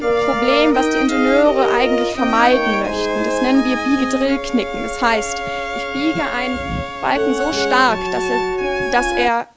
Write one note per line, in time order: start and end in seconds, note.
0.00 0.72 A#3
0.00 1.07 A#4
0.00 0.71 D5
0.00 0.72 F5
0.71 1.43 D#4
0.71 1.43 D#5
0.71 1.08 G5
1.08 1.43 G#4
1.08 1.44 F5
1.43 2.14 C#4
1.43 1.80 G4
1.43 2.14 A#4
1.43 2.15 D#5
1.80 2.16 F4
2.14 2.51 C4
2.14 3.95 D#4
2.14 2.50 D#5
2.14 2.84 G5
2.51 2.87 A#3
2.51 2.85 C#5
2.84 3.54 C5
2.84 4.26 G#5
2.91 3.95 G#3
3.54 4.25 D#5
3.95 4.28 C4
3.95 7.13 G#4
4.27 7.14 C#4
4.27 9.13 C#5
4.27 7.12 F5
7.13 7.49 A3
7.13 7.85 C#4
7.13 7.85 F#5
7.51 7.87 G#3
7.87 8.59 F#3
7.87 8.94 F#4
7.87 8.58 A5
8.58 9.29 C#4
8.58 9.29 G#5
8.96 9.29 F4
9.13 9.29 B4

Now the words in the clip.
Problem, was die Ingenieure eigentlich vermeiden möchten. Das nennen wir Biegedrillknicken. Das heißt, ich biege einen Balken so stark, dass er, dass er